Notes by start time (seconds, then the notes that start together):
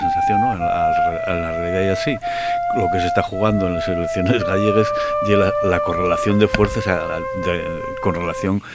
0.00 G5
0.59 F5
1.10 E5
2.20 F5
3.30 E5
4.39 D5
6.29 C5